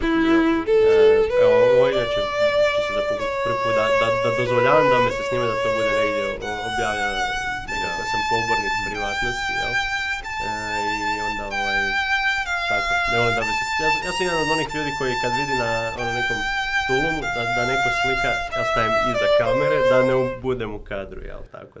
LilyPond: \new Staff \with { instrumentName = "violin" } { \time 4/4 \tempo 4 = 94 e'4 a'4 b'4 d''4~ | d''4 cis''2 b'4 | cis''2 fis''2 | a''2 g''2 |
a''2 g''4. f''8~ | f''4 a''4 ais''4 a''4~ | a''4 g''2 f''4~ | f''4 e''4 d''8 c''4. | }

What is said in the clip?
da ti ide jako dobro. do E, sada. evo, ovo inače, čisto za publiku, prvi put da, da, da dozvoljavam da me se snime, da to bude negdje objavljeno, nekako Ja. sam pobornik privatnosti, jel? E, I onda, ovaj, tako, ne volim da bi se, ja, ja sam jedan od onih ljudi koji kad vidi na ono nekom tulumu da, da neko slika, ja stavim iza kamere, da ne budem u kadru, jel, tako